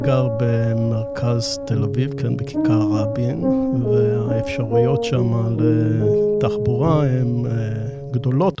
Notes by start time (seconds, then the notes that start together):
0.00 C#4
1.70 C#3
2.54 D#4
2.94 C#4
3.41 C4
3.83 G#3
4.26 C#4
4.70 A#3
5.14 F#3
5.54 D#3
5.99 G#3
6.85 C#3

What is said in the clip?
גר במרכז תל אביב, כן, בכיכר רבין, והאפשרויות שם לתחבורה הן אה, גדולות